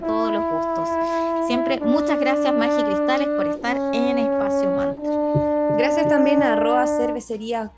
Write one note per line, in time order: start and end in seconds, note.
0.01 1.79 E4
1.79 3.60 D4
3.61 4.96 C#4
4.96 7.22 D4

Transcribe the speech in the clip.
todos los gustos. Siempre muchas gracias Magi Cristales por estar en Espacio Mantra. Gracias también a Roa Cervecería